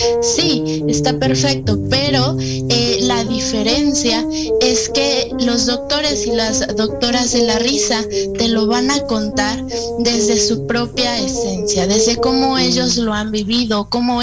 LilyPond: \new Staff \with { instrumentName = "tuba" } { \time 4/4 \tempo 4 = 148 ais4 dis4 d4 c4 | g,4 c2 g4 | c'4 d'4 dis'4 a4 | ais4 c'4 cis'4 gis8 ais8 |
c'8 gis8 cis'8 c'8 ais4 gis4 | g4 gis4 cis'4 c'4 | ais4 gis4 cis4 cis'8 c'8 | ais8 gis8 g8 a8 ais4 f4 | }